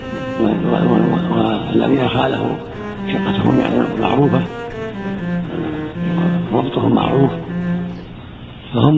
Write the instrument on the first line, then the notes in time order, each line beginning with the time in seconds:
cello
0.00 C4
0.49 F3
1.46 A#3
2.74 G#3
2.96 G3
3.47 C4
3.71 A#3
3.98 A3
4.21 F3
4.46 A#3
4.72 A3
4.93 G3
5.20 F3
5.46 D#3
5.95 F3
6.44 A#2
6.94 E3
7.47 F3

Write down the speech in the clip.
والذين خالفوا شقتهم يعني معروفة ضبطهم معروف فهم